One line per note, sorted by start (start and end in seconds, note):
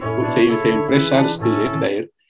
0.00 0.25 A2
0.00 0.21 C#4
0.00 0.47 E4
0.00 0.91 C#5
0.22 0.44 B2
0.22 0.45 D4
0.44 0.68 C#3
0.44 1.14 E4
0.44 0.90 A4
0.71 0.93 D3
0.90 1.39 E3
0.90 1.37 G#4
0.90 1.38 B4
1.14 1.38 D4
1.38 1.86 A2
1.38 1.86 C#4
1.38 1.84 E4
1.38 1.87 A4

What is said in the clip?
c'est, une vraie charge que j'ai d'ailleurs